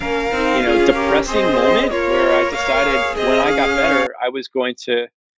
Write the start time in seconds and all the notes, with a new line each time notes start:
0.00 A#3 C#4 A#4 F5
0.31 C4 D#4
0.63 C#4 F4 G#4
0.92 G4 A#4
1.25 C4 G#4 C5 D#5
1.88 A#3 F4 A#4 C#5
2.52 C#5 F5
2.84 G#4
3.14 C4 G#4 D#5
3.46 C#4 F5
3.77 C#5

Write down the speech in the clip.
you know, depressing moment where I decided when I got better, I was going to